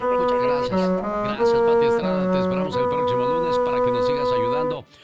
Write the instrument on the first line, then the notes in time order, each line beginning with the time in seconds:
bassoon
0.00 B3
0.71 F#3
1.01 G#3
1.37 A#3
2.01 F#3
2.70 B3